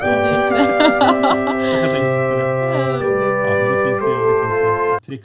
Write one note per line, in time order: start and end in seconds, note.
0.00 1.00 B3
0.00 4.49 G4
0.00 1.50 D5
0.00 0.51 G5
0.51 1.01 F5
1.00 1.99 C4
1.00 2.99 E5
1.51 3.01 C5
1.99 2.99 C3
2.99 4.00 G3
2.99 4.00 B4
2.99 3.99 D5
4.00 4.99 A3
4.00 4.99 A4
4.00 4.99 C5
4.49 4.99 F4